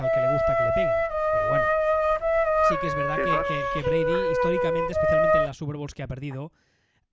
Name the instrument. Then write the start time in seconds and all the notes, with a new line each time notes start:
flute
0.00 E5
1.09 D#5
2.20 E5
2.44 D#5
2.72 C#5
3.82 B4
4.91 D#5